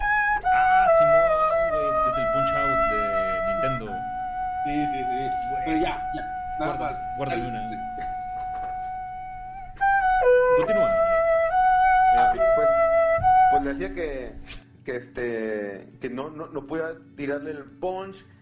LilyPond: \new Staff \with { instrumentName = "flute" } { \time 4/4 \tempo 4 = 141 gis''4 fis''4 e''4 dis''8 e''8 | dis''4 e''2.~ | e''4 fis''2.~ | fis''1~ |
fis''1~ | fis''2. g''8 fis''8 | b'4 e''2 fis''4~ | fis''4 e''2 fis''4 | }